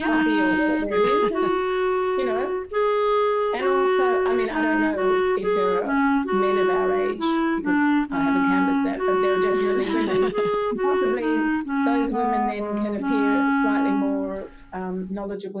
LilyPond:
\new Staff \with { instrumentName = "clarinet" } { \time 4/4 \tempo 4 = 134 dis'2 gis'4 fis'4~ | fis'2 gis'2 | fis'2 dis'4 fis'4 | gis'4 cis'4 fis'2 |
e'4 d'4 cis'2 | fis'2 e'8 fis'8 gis'4 | fis'4 dis'4 cis'4 b4 | gis4 cis'2. | }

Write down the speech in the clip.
Yeah. coffee or whatever it is. And, you know, and also, I mean, I don't know if there are men of our age because I haven't canvassed that, but there are definitely women. Possibly those women then can appear slightly more um, knowledgeable